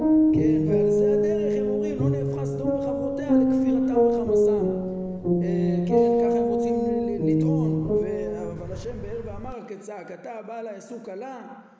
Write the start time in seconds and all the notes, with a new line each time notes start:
0.00 D#4
0.35 D#3
0.66 G#3
1.99 C#3
2.63 C#4
3.28 C4
3.93 A#3
4.26 G#3
4.59 F#3
5.24 F3
5.89 A#3
7.18 D#3
7.87 G#3